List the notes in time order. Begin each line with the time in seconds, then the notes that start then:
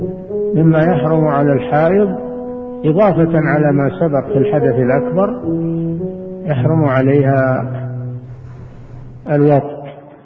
0.00 F#3
0.28 G#3
0.58 E3
0.82 B3
3.12 E3
3.68 F#3
4.26 G#3
4.58 A#3
4.84 B3
5.43 E3
5.98 F#3
6.54 B2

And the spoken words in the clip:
مما يحرم على الحائض إضافة على ما سبق في الحدث الأكبر يحرم عليها الوطء